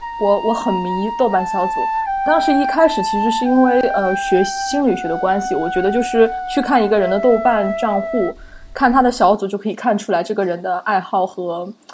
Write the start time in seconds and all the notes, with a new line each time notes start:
0.00 A#5
1.37 A5
2.05 G5
2.76 A5
3.44 G5
4.85 F#5
6.95 E5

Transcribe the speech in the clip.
我我很迷豆瓣小组。当时一开始其实是因为呃学心理学的关系，我觉得就是去看一个人的豆瓣账户，看他的小组就可以看出来这个人的爱好和。